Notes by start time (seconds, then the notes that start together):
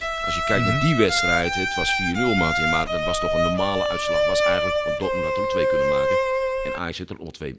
0.01 E5
1.07 F5
1.42 G5
2.14 F5
2.86 D#5
3.57 D5
5.01 C5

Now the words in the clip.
als je kijkt Mhm. naar die wedstrijd, het was 4-0 Martin. Maar dat was toch een normale uitslag. Was eigenlijk, want Dortmund had er ook twee kunnen maken. En Ajax zit er ook nog twee.